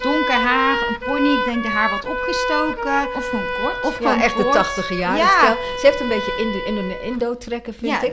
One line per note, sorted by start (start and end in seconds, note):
0.00 0.48 B4
0.48 0.98 A#4
1.01 1.51 B4
1.52 2.03 C#5
2.04 2.77 B4
2.77 3.02 A#4
3.02 4.02 B4
4.02 5.02 C#5
5.03 7.17 B4